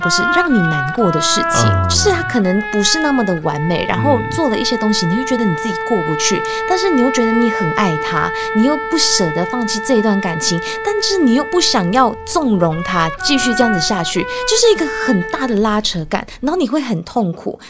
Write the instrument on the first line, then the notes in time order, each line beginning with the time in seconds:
oboe
0.00 F4
0.49 F#4
0.99 E4
1.96 F#4
2.43 G#4
3.43 A4
12.70 C#5
13.18 F#4
14.14 B4
14.62 A4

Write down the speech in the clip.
不是，让你难过的事情，哦、就是他可能不是那么的完美，然后做了一些东西，你会觉得你自己过不去，嗯、但是你又觉得你很爱他，你又不舍得放弃这一段感情，但是你又不想要纵容他继续这样子下去，就是一个很大的拉扯感，然后你会很痛苦。